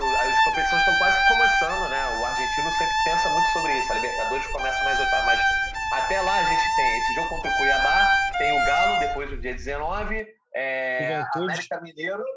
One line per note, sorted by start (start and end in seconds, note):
0.00 0.53 A5
0.53 1.69 G5
1.69 4.57 A5
4.57 5.73 G5
5.74 7.43 A5
7.43 8.30 G5
8.33 9.19 F5